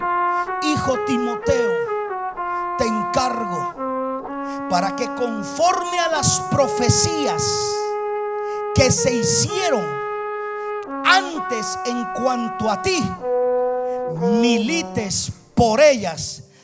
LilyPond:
\new Staff \with { instrumentName = "trombone" } { \time 4/4 \tempo 4 = 127 f'4 fis'4 gis'4 ais'4 | gis'8 fis'8 f'2. | c'4 cis'2. | f'4 fis'4 gis'2~ |
gis'2. ais'4 | gis'2. cis'4 | fis'1 | b2 ais4 fis4 | }